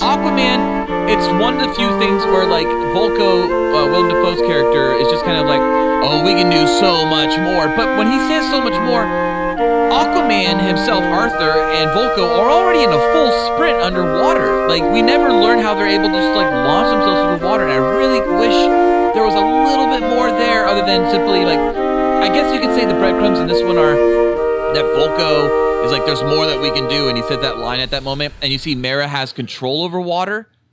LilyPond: <<
  \new Staff \with { instrumentName = "flute" } { \time 4/4 \tempo 4 = 69 a'4 d''2. | c''4 d''4 c''4 f''4 | g''2 gis''4 f''4 | g''2 f''2 |
dis''4 f''4 g''2 | dis''4 f''4 g''4 f''4~ | f''4 dis''2 d''4 | dis''1 | }
  \new Staff \with { instrumentName = "flute" } { \time 4/4 e'4 a'4 ais'2 | c''4 ais'4 a'4 ais'4~ | ais'4 c''2 ais'4~ | ais'4 dis''4 d''2 |
c''4 ais'4. c''8 d''4 | c''4. ais'4. c''4 | ais'8 gis'8 g'4 f'4 ais'4~ | ais'1 | }
  \new Staff \with { instrumentName = "viola" } { \time 4/4 cis'4 d'4 g'4 f'4~ | f'2 dis'4 f'4 | dis'2. d'4 | dis'4 ais'2. |
g'4 f'4 dis'4 d'4 | g'4 f'4 dis'2 | d'4 dis'4 c'4 f'4 | g'1 | }
  \new Staff \with { instrumentName = "bassoon" } { \time 4/4 g4 f4 g8 a8 ais4 | a4 ais4 c'4 d'4 | dis'4 c'4 f4 ais8 gis8 | g8 f8 dis4 ais2 |
c'4 d'4 dis'4 b4 | c'4 d'4 dis'4 gis4 | ais4 c'4 a4 ais4 | dis1 | }
>>